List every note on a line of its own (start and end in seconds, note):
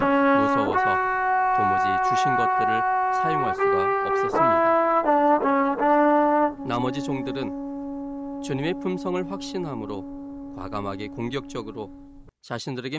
0.00 0.70 C#4
0.73 3.58 F#4
3.58 4.30 G4
4.35 5.04 E4
5.04 5.41 D4
5.42 5.78 C#4
5.79 6.51 D4
6.51 12.29 C#4